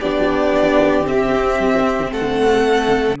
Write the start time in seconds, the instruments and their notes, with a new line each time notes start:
0.00 cello B3, viola D4, violin G4 D5
1.02 viola C4, cello C4, violin E5
2.11 cello A3, violin A4 F#5